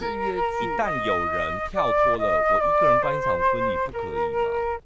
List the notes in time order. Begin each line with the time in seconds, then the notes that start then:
0.00 A#4
0.83 D#5
1.74 D5
2.18 D#5
2.60 D5
3.02 C5
3.93 A#4